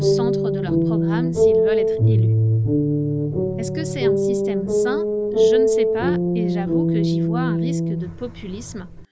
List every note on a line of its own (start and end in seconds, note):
0.00 0.67 G3
0.68 1.34 E3
1.35 1.99 A3
1.99 2.65 A2
2.65 3.32 D3
3.34 3.99 F#3
3.99 4.66 G3
4.66 5.33 G#3
5.34 6.00 A3
6.01 6.66 F3
6.66 7.99 E3